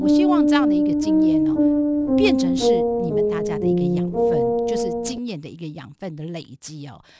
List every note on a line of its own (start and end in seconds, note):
0.00 1.02 D4
1.02 1.54 D#4
1.55 2.06 D4
2.07 2.59 C4
2.60 3.09 A#3
3.09 3.60 G#3
3.60 4.12 F3
4.13 5.17 A#3